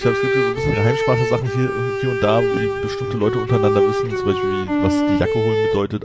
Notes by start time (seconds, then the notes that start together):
0.01 G4
0.54 A4
1.45 G4
3.22 F#4
3.47 G4
4.10 F#4
4.67 D4
5.23 A4